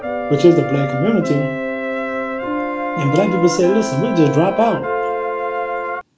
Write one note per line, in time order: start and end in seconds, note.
0.00 1.21 B3
0.00 2.41 G4
0.00 1.20 D5
0.00 1.22 F5
1.20 2.41 C4
1.20 3.00 C5
1.20 2.39 E5
2.39 3.62 D4
2.39 3.61 F4
2.39 3.59 F5
3.01 3.60 B4
3.60 4.20 C4
3.60 4.82 E4
3.60 6.00 C5
3.60 4.81 G5
4.20 4.80 A#3
4.81 6.01 A3
4.81 6.01 F4
4.81 6.01 F5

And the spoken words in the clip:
which is the black community, and black people say, listen, we just drop out.